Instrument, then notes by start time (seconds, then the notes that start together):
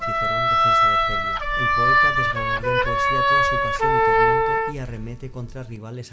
oboe
0.00 E5
1.40 D5
2.34 C#5
2.62 B4
2.85 C#5
3.79 A4